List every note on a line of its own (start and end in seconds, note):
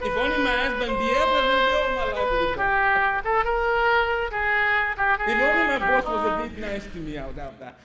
0.00 0.86 B4
0.87 2.15 C5
2.15 2.57 B4
2.57 3.22 G4
3.24 3.44 A4
3.44 4.30 A#4
4.31 4.95 G#4
4.97 5.18 G4
5.18 5.80 G#4
5.80 6.01 G4
6.04 6.47 D#4